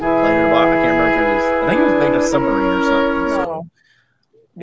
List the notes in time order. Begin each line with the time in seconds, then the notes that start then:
0.00 E3 E4 G#4 E5
1.17 E4 B4
1.73 D4
2.31 C#4 A#4 C#5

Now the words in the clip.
playing in a box. I can't remember if he was. I think he was making a submarine or something. So No.